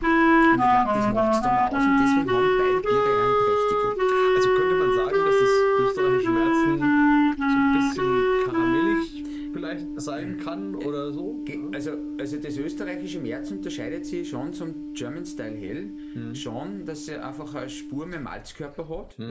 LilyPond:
\new Staff \with { instrumentName = "clarinet" } { \time 4/4 \tempo 4 = 106 e'4 b8 gis8 a8 b8 cis'4 | fis'4 gis'2 fis'4~ | fis'4 g'4. fis'8 e'4 | d'4 cis'4 fis'4 e'4 |
d'1~ | d'1~ | d'1~ | d'1 | }